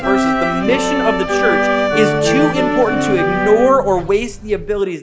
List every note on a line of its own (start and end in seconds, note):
0.00 1.26 C4
0.00 0.64 C4
0.00 0.64 G4
0.00 0.62 E5
0.62 1.28 F#3
0.62 3.77 D5
0.69 1.27 A4
1.27 1.91 G3
1.27 1.91 B3
1.27 1.89 G4
1.89 2.23 D3
1.89 2.52 A3
1.89 2.21 F#4
2.23 2.54 E3
2.23 2.55 G4
2.52 2.87 F#3
2.52 2.84 D4
2.52 2.85 A4
2.85 3.17 D3
2.85 3.18 C4
2.85 3.15 F#4
3.15 3.81 G3
3.15 3.81 B3
3.15 3.79 G4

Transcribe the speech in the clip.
verses the mission of the church is too important to ignore or waste the abilities